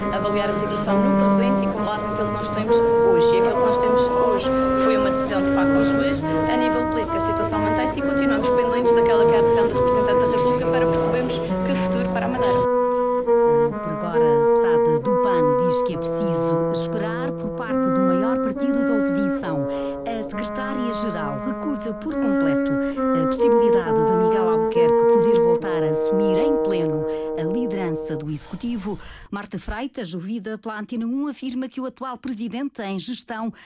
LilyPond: \new Staff \with { instrumentName = "bassoon" } { \time 4/4 \tempo 4 = 68 gis4 g4 gis4 ais4 | b4 c'4 cis'4 dis'4 | e'8 dis'8 cis'8 b8 ais4 b4 | e4 fis4 b4 ais8 gis8 |
ais4 b4 e2 | c'4 cis'4 cis4 gis4~ | gis4 cis'4 c'8 ais8 a4 | ais4 dis2. | }